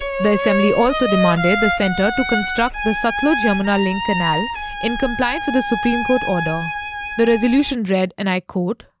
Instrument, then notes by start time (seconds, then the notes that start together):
violin
0.00 C#5
0.89 D#5
1.36 F5
1.79 F#5
2.73 G#5
3.64 A#5
4.54 G#5